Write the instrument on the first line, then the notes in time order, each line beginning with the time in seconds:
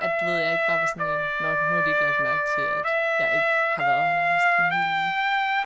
trumpet
0.00 E5
0.98 D5
2.83 E5
3.78 F5
4.70 G5